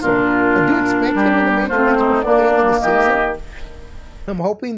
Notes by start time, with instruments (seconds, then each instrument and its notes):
0.00 bassoon A#2, clarinet D4, oboe F4, flute A#4
1.14 bassoon G3, oboe G4
1.67 bassoon A3, clarinet C4, oboe F4, flute C5
1.98 oboe D#4
2.21 clarinet A#3, bassoon A#3, oboe D4, flute D5
2.78 bassoon D#3, oboe G4, flute D#5